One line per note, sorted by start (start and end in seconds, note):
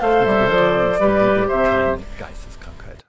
0.00 0.25 A3
0.00 0.99 A4
0.00 0.99 C5
0.00 0.24 F5
0.24 0.49 G3
0.24 0.49 E5
0.49 0.98 F3
0.49 1.48 D5
0.99 1.48 G3
0.99 1.97 G4
0.99 1.47 B4
1.47 1.99 C3
1.47 1.96 C5
1.47 1.97 E5